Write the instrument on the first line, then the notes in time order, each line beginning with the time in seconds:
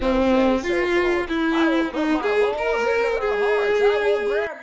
violin
0.01 C4
0.63 F4
1.29 E4
1.93 D#4
2.21 G#4
2.57 A#4
3.20 G#4